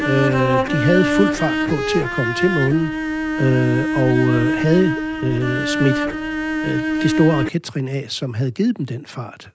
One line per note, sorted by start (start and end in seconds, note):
0.00 0.32 D4
0.32 0.66 C4
0.67 1.35 D4
1.36 1.69 D#4
1.69 2.02 G#4
2.02 2.70 F4
2.70 5.41 D#4
5.41 6.09 D4
6.10 7.46 D#4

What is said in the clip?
Øh, de havde fuld fart på til at komme til månen, øh, og øh, havde øh, smidt øh, det store rakettrin af, som havde givet dem den fart.